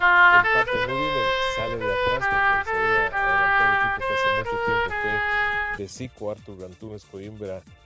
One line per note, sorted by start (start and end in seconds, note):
0.00 0.43 F4
0.43 0.65 A4
0.66 0.87 B4
0.87 1.76 C5
1.80 2.19 B4
2.19 2.64 G4
2.66 3.10 A4
3.12 3.99 G4
3.99 4.44 C5
4.44 4.89 A#4
4.89 5.78 G#4